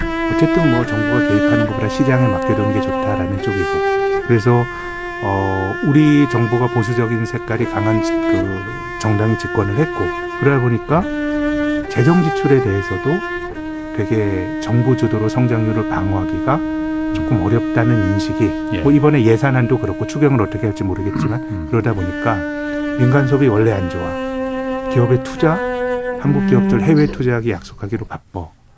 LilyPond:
\new Staff \with { instrumentName = "cello" } { \time 4/4 \tempo 4 = 71 e'4 d'4 c'2 | g'4 f'2.~ | f'4 e'4 f'2~ | f'4 d'4 g'4 f'4 |
dis'1~ | dis'1~ | dis'2 d'2 | c'2 b4 g4 | }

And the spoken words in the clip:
어쨌든 뭐 정부가 개입하는 것보다 시장에 맡겨두는 게 좋다라는 쪽이고 그래서 어 우리 정부가 보수적인 색깔이 강한 그 정당이 집권을 했고 그러다 보니까 재정 지출에 대해서도 되게 정부 주도로 성장률을 방어하기가 조금 음. 어렵다는 인식이 예. 뭐 이번에 예산안도 그렇고 추경을 어떻게 할지 모르겠지만 음. 그러다 보니까 민간 소비 원래 안 좋아. 기업의 투자 한국 기업들 해외 투자하기 약속하기로 바빠.